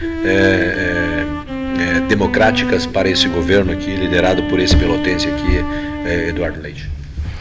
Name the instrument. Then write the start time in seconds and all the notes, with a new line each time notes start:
viola
0.01 E4
0.73 D4
1.46 C4
2.20 B3
2.94 C4
3.65 D4